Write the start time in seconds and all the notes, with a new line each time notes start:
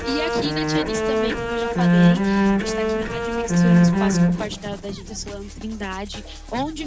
0.00 A#3
0.44 D#3
0.86 A3
1.33 A#3
1.75 F3
2.16 G3
2.62 A3
3.07 A#3
3.49 F3
3.93 G3
4.13 F3